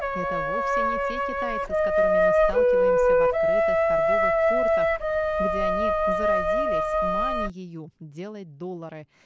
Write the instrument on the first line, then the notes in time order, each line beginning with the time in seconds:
flute
0.00 C#5
1.68 D#5
2.53 B4
3.32 E5
4.99 D#5